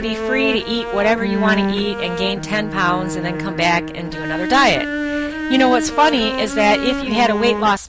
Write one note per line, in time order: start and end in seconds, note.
0.00 0.59 A3
0.59 1.18 A#3
1.18 1.77 G3
1.79 2.36 A#3
2.36 4.11 D#3
4.11 4.70 D#4
4.72 5.30 D4
5.30 5.87 D#4
5.87 6.17 A#3
6.18 6.47 C4
6.47 7.06 C#4
7.06 7.65 G#3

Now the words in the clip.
be free to eat whatever you want to eat and gain 10 pounds and then come back and do another diet. You know what's funny is that if you had a weight loss